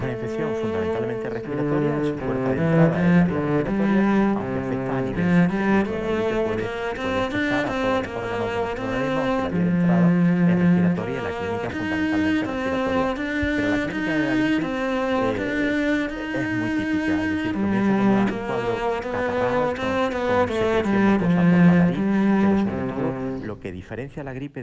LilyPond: \new Staff \with { instrumentName = "cello" } { \time 4/4 \tempo 4 = 82 a2 d4 c8 e8 | f8 d8 g4 c4 f8 g8 | a4 ais8 c'8 d'8 c'8 ais4 | c'4 f2 ais4 |
dis'4 c'4 d'4 dis'4 | c'4 d'4 dis'2 | g4 ais4 b4 c'8 b8 | a8 g8 f4 g4 c4 | }